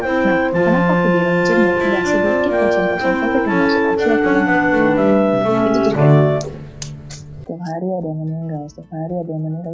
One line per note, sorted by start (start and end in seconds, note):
0.00 0.53 C4
0.00 0.53 E4
0.00 2.00 C5
0.00 0.49 G5
0.53 1.50 F3
0.53 2.99 F4
0.53 2.50 A5
1.50 1.74 F4
1.79 2.04 E4
2.02 2.24 D4
2.02 3.01 D5
2.24 2.49 C4
2.49 2.98 A#3
2.49 3.46 G5
2.99 3.48 C4
2.99 3.97 E4
2.99 3.23 C5
3.23 3.48 A#4
3.46 3.97 C#4
3.46 4.47 A4
3.46 3.95 A5
3.97 5.45 D4
3.97 4.22 D4
3.97 4.96 F#5
4.23 4.46 C#4
4.46 4.71 B3
4.46 5.45 B4
4.72 4.96 A3
4.96 5.44 G3
4.96 5.94 E5
5.44 5.93 A3
5.44 5.95 C#4
5.44 5.69 A4
5.69 5.94 G4
5.94 6.44 D3
5.94 6.44 A3
5.94 6.43 F#4
5.94 6.43 D5